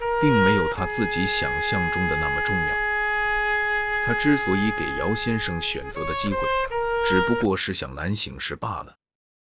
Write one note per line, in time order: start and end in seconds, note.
0.00 0.74 A#4
0.76 5.94 G#4
5.94 6.30 C#5
6.30 6.67 C5
6.70 7.44 A#4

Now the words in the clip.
并没有他自己想象中的那么重要。他之所以给姚先生选择的机会，只不过是想难行事罢了。